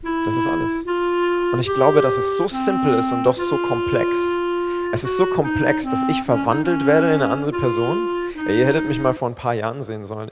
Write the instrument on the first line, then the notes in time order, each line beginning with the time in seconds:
clarinet
0.03 E4
0.84 F4
1.64 G4
2.51 C4
3.36 F4
5.02 F#4
5.41 D#4
5.82 C4
6.26 C#4
6.48 D#4
6.62 C#4
7.50 F4
8.34 D#4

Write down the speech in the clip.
Das ist alles. Und ich glaube, dass es so simpel ist und doch so komplex. Es ist so komplex, dass ich verwandelt werde in eine andere Person Ihr hättet mich mal vor ein paar Jahren sehen sollen.